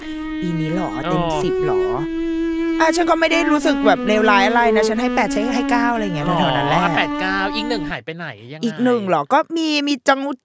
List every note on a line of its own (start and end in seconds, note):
0.00 1.32 D#4
1.32 1.96 F#4
1.96 3.28 E4
3.29 3.61 D4
3.61 3.94 C#4
3.94 4.59 B3
4.59 4.92 A3
4.95 5.25 B3
5.25 5.91 C#4
5.96 7.91 D4